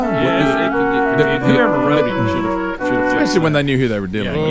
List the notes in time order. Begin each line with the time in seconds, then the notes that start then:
0.00 A3 C#4 A4 E5
0.37 G4
0.70 A#3 F#4 F#5
1.04 E5
1.38 B3 D4 D5
1.72 B4
2.07 F#3 E4 C#5
2.44 A#4
2.77 B2 D4 F#4 B4